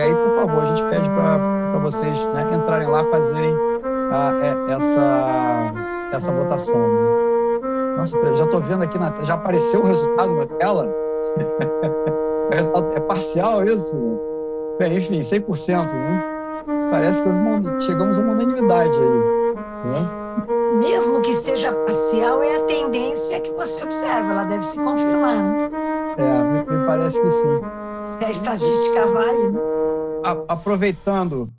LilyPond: \new Staff \with { instrumentName = "bassoon" } { \time 4/4 \tempo 4 = 63 ais8 a8 g4 a4 ais4 | c'4 d'8 dis'8 f'8 f8 ais4 | c'8 ais8 gis4 ais4 dis4~ | dis1~ |
dis8 dis'4 d'4 c'4 ais8~ | ais8 gis4 ais4 dis4.~ | dis4 dis'4 d'4 dis'8 d'8 | c'8 ais8 gis4 ais4 dis4 | }